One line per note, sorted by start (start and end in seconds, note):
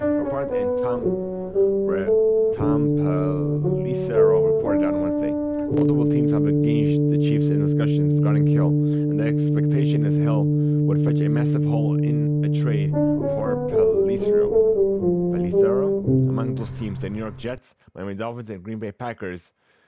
0.00 0.23 D4
0.23 0.49 C#4
0.49 1.01 B3
1.03 1.53 F#3
1.53 2.05 G3
2.05 2.57 A3
2.59 3.62 D3
3.63 4.12 F#3
4.12 4.64 A3
4.65 5.68 D4
5.70 12.92 D3
12.92 13.18 D4
13.20 13.45 C#4
13.45 13.71 B3
13.71 13.93 A3
13.93 14.19 G3
14.20 14.46 G#3
14.50 14.74 A3
14.74 15.00 G3
15.01 15.51 F3
15.51 16.03 G3
16.06 16.58 C3